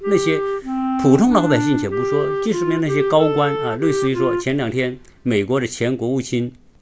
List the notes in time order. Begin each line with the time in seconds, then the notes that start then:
0.00 G4
0.62 C4
1.25 D4
1.88 G4
2.50 F4
2.85 G4
3.15 A4
3.79 G4
4.11 F4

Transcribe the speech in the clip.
那些普通老百姓且不说，即使面那些高官啊，类似于说前两天美国的前国务卿